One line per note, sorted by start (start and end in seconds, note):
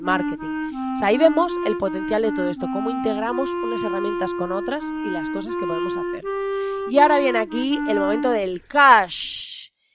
0.00 0.36 D4
0.36 0.71 D#4
0.71 1.07 C4
1.08 1.45 D4
1.45 1.81 F4
1.81 2.17 D#4
2.19 2.54 D4
2.54 3.27 C4
3.27 4.74 F4
4.75 5.45 D#4
5.45 6.18 F4
6.21 6.93 G4
6.93 7.46 F4
7.46 7.64 D#4
7.67 8.40 D4